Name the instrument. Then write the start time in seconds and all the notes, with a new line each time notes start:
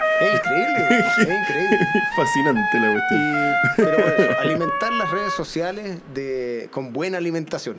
trumpet
0.00 D#5
0.43 F5
1.28 G#5
2.11 A#5
2.54 G#5
2.95 F#5
3.33 F5
3.80 D#5
4.59 C#5